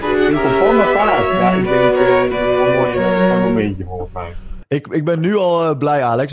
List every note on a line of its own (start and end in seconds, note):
0.00 0.33 D4
0.00 0.34 F#4
0.00 0.33 G#4
0.00 0.17 B4
0.17 0.32 F#5
0.32 0.66 C#4
0.32 0.99 G4
0.32 0.64 A#4
0.32 1.62 E5
0.64 0.97 B3
0.64 0.96 B4
0.97 1.30 A#3
0.97 3.62 F#4
0.97 1.63 C#5
1.32 1.64 F#3
1.64 2.30 B3
1.64 1.94 B4
1.64 1.95 D5
1.94 2.27 A#4
1.94 2.28 C#5
2.30 2.96 B2
2.30 2.95 B4
2.30 2.93 D5
2.93 3.63 F#3
2.93 3.61 A#4
2.93 3.58 C#5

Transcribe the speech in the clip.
In Companda Paars. Ja, ik denk, eh, dat is wel een mooi, eh, mooi momentje volgens mij. Ik, ik ben nu al eh, blij, Alex.